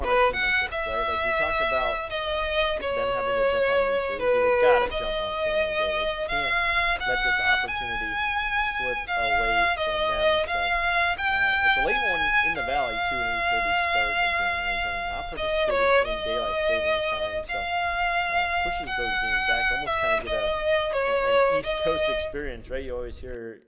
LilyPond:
\new Staff \with { instrumentName = "violin" } { \time 4/4 \tempo 4 = 86 b'8 fis''8 e''2 dis''4 | cis''2 b'4 dis''4~ | dis''4 f''4 fis''4 gis''4~ | gis''4 f''4 dis''4 f''4 |
g''4 gis''4 f''2~ | f''2 dis''8 cis''8 dis''4~ | dis''4 f''2 fis''4~ | fis''8 e''8 dis''4 cis''4 dis''4 | }